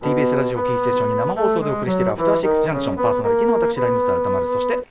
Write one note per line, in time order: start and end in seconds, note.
0.01 0.54 B2
0.54 1.35 B3
1.35 1.60 A3
1.60 1.86 G#3
1.86 2.12 F#3
2.17 2.42 E3
2.42 2.68 D#3
2.70 2.96 C#3
2.96 3.22 B3
3.23 3.75 A#3
3.75 4.82 B3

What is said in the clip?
TBS ラジオキーステーションに生放送でお送りしているアフターシックスジャンクション。パーソナリティの私ライムスター歌丸そして。